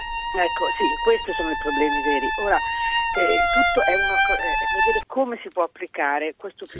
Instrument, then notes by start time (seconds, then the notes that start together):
violin
0.00 A#5
1.27 A5
2.53 A#5
3.14 F5
3.76 G5
4.39 A5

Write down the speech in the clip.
Ecco, sì, questi sono i problemi veri. Ora, eh, tutto è, uno, è, vedere come si può applicare questo sì.